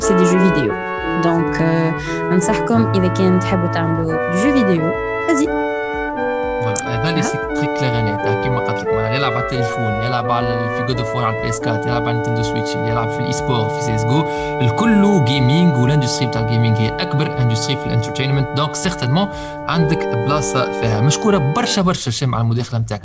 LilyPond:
<<
  \new Staff \with { instrumentName = "trumpet" } { \time 4/4 \tempo 4 = 88 a'8 b'8 cis''4 b'2 | a'2 d''4 e''4 | fis''4 g''2 fis''4 | g''8 fis''8 e''4 fis''4 d''4 |
e''4 fis''2.~ | fis''1~ | fis''1~ | fis''4 g''2. | }
  \new Staff \with { instrumentName = "horn" } { \time 4/4 e'4 a'2 gis'4 | e'2 b'4 a'4~ | a'4 b'4 a'2 | b'4 cis''2 b'4 |
a'1~ | a'1~ | a'1~ | a'4 ais'2. | }
  \new Staff \with { instrumentName = "trombone" } { \time 4/4 cis'4 fis'2 e'8 d'8 | cis'2 fis'4 e'4 | d'2 e'4 d'4~ | d'4 a'8 g'8 fis'2 |
e'4 d'2.~ | d'1~ | d'1~ | d'1 | }
  \new Staff \with { instrumentName = "tuba" } { \time 4/4 a8 gis8 fis8 e8 d4 e4 | a,2 b4 cis'4 | d'4 b4 cis'4 d'4 | g4 a4 ais4 b4 |
cis'4 d'2 d4~ | d1~ | d1~ | d4 g2. | }
>>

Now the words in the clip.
c'est des jeux vidéo donc ننصحكم إذا كان تحبوا تعملوا des jeux vidéo allez-y voilà هذا اللي. c'est très clair كيما قلت لك معناها يلعب على التليفون يلعب على في God of على ال PS 4 يلعب على Nintendo Switch يلعب في ال e-sport في CS:GO الكل gaming وال industry بتاع ال gaming هي اكبر industry في ال entertainment donc certainement عندك بلاصة فيها. مشكورة برشا برشا شام على المداخلة نتاعك.